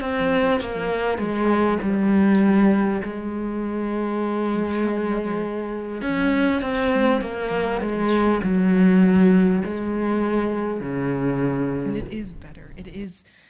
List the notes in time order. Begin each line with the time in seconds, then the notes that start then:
0.00 C4
0.60 A#3
1.18 G#3
1.82 G3
3.02 G#3
6.02 C#4
6.61 C4
7.21 A#3
7.81 G#3
8.43 F#3
9.64 G#3
10.80 C#3